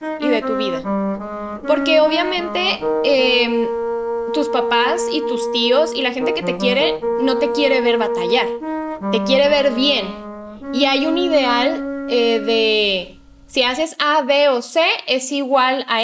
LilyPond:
\new Staff \with { instrumentName = "bassoon" } { \time 4/4 \tempo 4 = 150 dis'8 d'8 c'4 g4 gis4 | cis'4 dis'4 gis4 dis4 | ais1~ | ais2.~ ais8 dis8 |
f8 g8 dis8 ais2~ ais8~ | ais4. dis'4 g4 gis8~ | gis2~ gis8 cis'4.~ | cis'1 | }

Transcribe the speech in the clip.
y de tu vida. Porque obviamente em, tus papás y tus tíos y la gente que te quiere no te quiere ver batallar, te quiere ver bien. Y hay un ideal eh, de si haces A, B o C es igual a